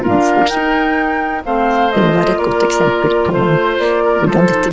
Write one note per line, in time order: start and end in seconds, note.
0.00 0.47 F4
0.00 1.42 A#4
0.00 0.48 F5
0.08 0.51 D4
0.48 1.42 D#4
0.48 1.44 D#4
0.48 1.42 G5
1.45 2.38 A3
1.45 1.91 C4
1.45 2.38 C5
1.45 1.91 F5
1.91 4.48 F4
1.91 2.37 D#5
2.37 3.32 A#3
2.37 3.31 A#4
2.37 3.31 D5
3.32 3.78 A3
3.32 3.79 C5
3.32 4.03 C5
3.78 4.23 A#3
3.78 4.25 D5
4.03 4.27 A#4
4.23 4.70 F3
4.23 4.71 A4
4.23 4.71 C5
4.48 4.71 D#4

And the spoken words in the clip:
infolsyre. Det var et godt eksempel på hvordan dette